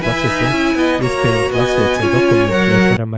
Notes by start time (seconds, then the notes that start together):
0.00 E4 B4 E5 G#5
0.27 D#4
0.50 C#4 E4
0.75 B3 D#5
1.01 A#3 F#4 C#5 A#5
1.50 B3 D#5 G#5
2.00 C#4 F4 C#5
2.48 F#3 A#4 F#5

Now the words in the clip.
procesu, un iespējams lasot šo dokumentu, mēs varam